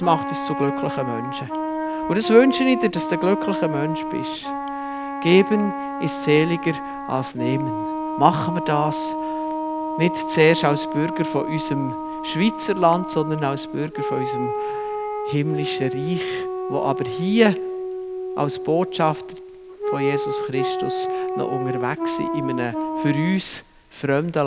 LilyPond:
\new Staff \with { instrumentName = "saxophone" } { \time 4/4 \tempo 4 = 82 cis'2 dis'4 f'4 | dis'2 cis'2~ | cis'2 dis'2~ | dis'1~ |
dis'2. gis'4~ | gis'4 fis'2.~ | fis'2. gis'4 | fis'2 e'4 dis'4 | }